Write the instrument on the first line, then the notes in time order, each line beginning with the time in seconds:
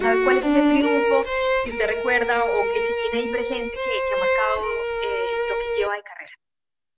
violin
0.00 F#4
0.42 D4
0.82 A#4
1.25 C5
1.70 A#4
3.75 C5
4.62 A#4